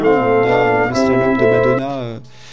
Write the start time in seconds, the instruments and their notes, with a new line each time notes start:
0.00 tuba A3, trombone C4, horn A4, trumpet F5
0.46 tuba B3, trombone D4
0.90 tuba C4, trombone E4, horn G4, trumpet E5
1.37 tuba A3, horn C5